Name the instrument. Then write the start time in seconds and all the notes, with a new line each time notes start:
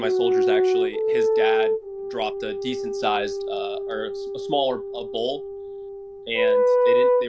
horn
0.00 F#4
0.92 A4
1.81 G4
6.34 B4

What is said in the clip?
my soldiers actually, his dad dropped a decent sized uh, or a smaller a bull, and they didn't. They